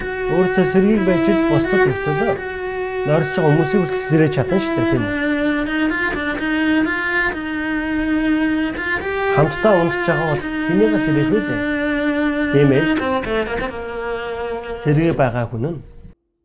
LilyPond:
\new Staff \with { instrumentName = "cello" } { \time 4/4 \tempo 4 = 127 fis'2 e'4. fis'8 | g'4 fis'2.~ | fis'4. e'4 d'4. | dis'8 f'8 d'8 dis'4 f'4 dis'8~ |
dis'2~ dis'8 f'8 g'4 | f'2 dis'2 | d'2. dis'8 c'8 | a8 ais16 c'16 ais2. | }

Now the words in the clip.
өөрөөсөө сэргийг байжж бусдад хүртэлөө нойрсож байгаа хүмүүсийг хүртэл сэрээж чадна шүү дээ тийм үү? Хамтдаа унтж байгаа бол хэнийгээ сэрэх вэ дээ? Тиймээс сэрэг байгаа хүн нь